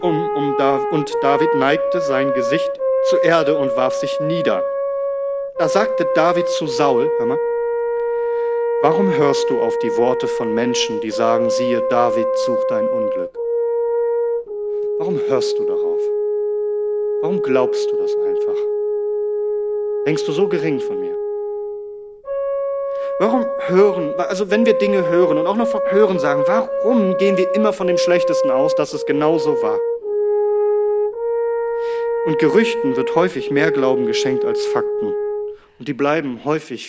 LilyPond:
\new Staff \with { instrumentName = "horn" } { \time 4/4 \tempo 4 = 54 gis'4 ais'8 cis''4 c''8 cis''4~ | cis''4 c''4 ais'2~ | ais'2 c''2 | ais'4 gis'2.~ |
gis'1 | cis''2 c''4 cis''8 c''8 | cis''4 c''4 ais'4 gis'4 | ais'2 gis'2 | }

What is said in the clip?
um, um da, und David neigte sein Gesicht zur Erde und warf sich nieder. Da sagte David zu Saul, hör mal, warum hörst du auf die Worte von Menschen, die sagen, siehe, David sucht dein Unglück? Warum hörst du darauf? Warum glaubst du das einfach? Denkst du so gering von mir? Warum hören, also wenn wir Dinge hören und auch noch vom Hören sagen, warum gehen wir immer von dem Schlechtesten aus, dass es genauso war? Und Gerüchten wird häufig mehr Glauben geschenkt als Fakten. Und die bleiben häufig